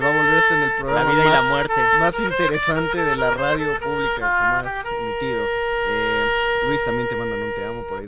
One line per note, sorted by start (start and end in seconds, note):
0.00 0.84 A4
0.87 1.68 A#4
1.68 2.10 A4
2.12 2.30 A#4
2.30 2.51 C5
2.53 2.74 D5
2.74 2.95 A#4
2.96 3.17 A4
3.17 3.36 A#4
3.36 3.58 C5
3.58 3.79 A4
3.80 4.20 A#4
4.20 4.62 F4
4.64 4.84 G4
4.84 8.01 A#4